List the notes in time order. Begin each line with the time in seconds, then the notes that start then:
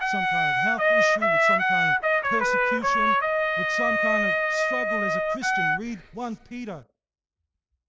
0.00 F#5
0.78 D#5
1.21 E5
1.59 F#5
2.02 D#5
2.22 C#5
2.39 B4
2.81 C#5
3.21 D#5
5.41 F#5